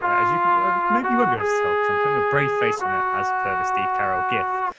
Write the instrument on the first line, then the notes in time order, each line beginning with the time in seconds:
trombone
0.01 F4
1.03 F#4
1.39 G#4
2.80 F#4